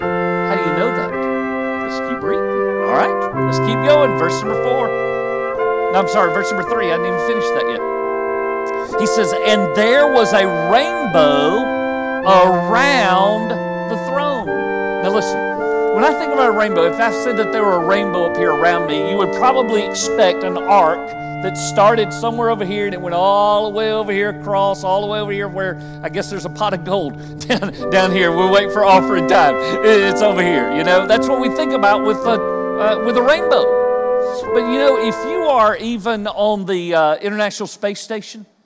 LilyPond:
<<
  \new Staff \with { instrumentName = "trumpet" } { \time 4/4 \tempo 4 = 54 f''4 e''4 d''4 c''4 | e''4 f''4 d''4 c''4 | f''4 g''2 a''4~ | a''4 g''4 f''4 e''4 |
d''4 e''4. f''4. | fis''1~ | fis''4 d''4 e''4 f''4 | e''4 d''2 c''4 | }
  \new Staff \with { instrumentName = "horn" } { \time 4/4 c''2 b'4 g'4 | c''2 ais'4 g'4 | c''4 d''4 c''2~ | c''4 ais'4 a'4. g'8 |
f'4 ais'4 a'2~ | a'1~ | a'4 g'2.~ | g'4 a'4 b'4 a'4 | }
  \new Staff \with { instrumentName = "trombone" } { \time 4/4 a'4 g'4. f'8 e'4 | g'4 f'2 e'4 | f'2 e'4 f'4 | e'4 d'2 cis'4 |
d'2 cis'4 d'4~ | d'1~ | d'2 c'4 d'4 | c'2 b4 e'4 | }
  \new Staff \with { instrumentName = "tuba" } { \time 4/4 f4 c'4 g4 c4 | ais4 a4 ais2 | a4 ais4 c'4 f4~ | f4 g4 a2 |
ais8 a8 g4 a4 d4~ | d1~ | d4 b4 c'4 b4 | c'4 fis4 gis4 a4 | }
>>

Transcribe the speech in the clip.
How do you know that? Let's keep reading. All right, let's keep going. Verse number four. No, I'm sorry, verse number three. I didn't even finish that yet. He says, And there was a rainbow around the throne. Now, listen, when I think about a rainbow, if I said that there were a rainbow up here around me, you would probably expect an arc that started somewhere over here and it went all the way over here across, all the way over here where I guess there's a pot of gold down, down here. We'll wait for offering time. It's over here. You know, that's what we think about with a, uh, with a rainbow. But you know, if you are even on the uh, International Space Station,